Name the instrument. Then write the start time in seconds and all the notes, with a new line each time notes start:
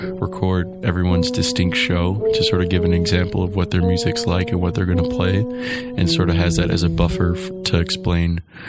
tuba
0.00 F#3
1.08 B3
2.19 A3
2.72 G#3
3.79 A#3
4.92 B3
6.00 E3
7.08 F#3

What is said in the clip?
record everyone's distinct show to sort of give an example of what their music's like and what they're going to play and sort of has that as a buffer f- to explain